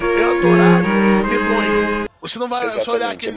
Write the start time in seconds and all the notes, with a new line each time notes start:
0.00 A#3 F4 A#4 C#5
0.42 F3 G#4
0.82 G3 D#4 A#4
1.22 G#3 G#4 C5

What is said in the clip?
É adorável medonho. Você não vai só olhar Exatamente, é aquele...